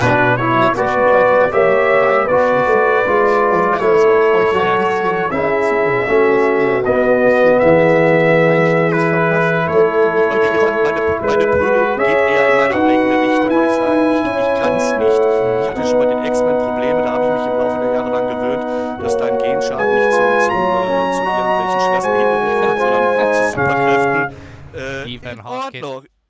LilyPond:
<<
  \new Staff \with { instrumentName = "trumpet" } { \time 4/4 \tempo 4 = 79 b'8 cis''8 d''4 e''4 d''4~ | d''4 cis''2 e''4~ | e''4 dis''4 e''4.~ e''16 b'16~ | b'8. cis''2 b'4 e''16~ |
e''8. fis''4 gis''2 fis''16~ | fis''1~ | fis''2 gis''4 ais''4~ | ais''4 gis''2 f''4 | }
  \new Staff \with { instrumentName = "horn" } { \time 4/4 fis'8 e'8 b'4 cis''4 b'4~ | b'4 a'2 gis'4 | fis'2 gis'2~ | gis'8. a'2 b'4 cis''16~ |
cis''8. b'2 cis''4~ cis''16~ | cis''8. b'2.~ b'16~ | b'4 cis''4 b'4 cis''4 | dis''8 cis''8 c''8 ais'8 c''4 gis'4 | }
  \new Staff \with { instrumentName = "trombone" } { \time 4/4 d'8 e'8 fis'4 g'4 fis'4 | f'4 e'4 fis'4 e'4 | cis'4 b2~ b8. e'16~ | e'2.~ e'16 fis'8 gis'16~ |
gis'8. fis'4 e'2~ e'16~ | e'8. dis'2.~ dis'16~ | dis'4 fis'4. f'4 cis'8 | fis'2 f'8 dis'8 cis'4 | }
  \new Staff \with { instrumentName = "tuba" } { \time 4/4 b,4 b4 ais4 b8 a8 | gis4 a4 fis4 cis'4 | a4 b4 e2~ | e8. a2 gis4 cis'16~ |
cis'8. dis'4 e'8 dis'8 cis'8 b8 a16~ | a8. b2.~ b16~ | b4 ais4 gis4 fis4~ | fis4 gis2 cis4 | }
>>